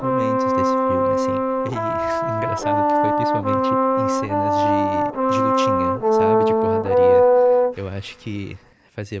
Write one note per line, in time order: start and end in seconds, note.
0.00 1.71 C4
1.74 2.59 E4
2.60 3.42 D4
3.42 4.27 C4
4.27 5.13 D4
5.14 5.99 C4
5.99 6.85 A3
6.87 7.73 B3